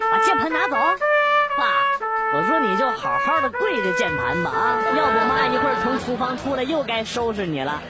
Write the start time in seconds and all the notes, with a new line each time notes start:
0.00 A4
0.50 B4
0.72 C#5
1.00 D5
1.49 C#5
2.00 A4
3.01 C#5
3.53 B4
4.52 A4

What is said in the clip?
把键盘拿走。爸。我说你就好好的跪着键盘吧啊，要不妈一会儿从厨房出来又该收拾你了。